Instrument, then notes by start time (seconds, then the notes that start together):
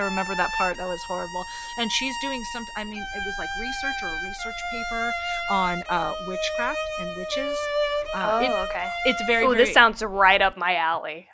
violin
0.00 A5
0.74 A#5
2.94 G5
4.38 F5
5.85 D#5
7.31 D5
8.05 D#5
8.78 F5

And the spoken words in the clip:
remember that part. That was horrible." And she's doing some I mean, it was like research or a research paper on uh witchcraft and witches. Uh, oh, it, okay. It's very. Oh, very, this sounds right up my alley.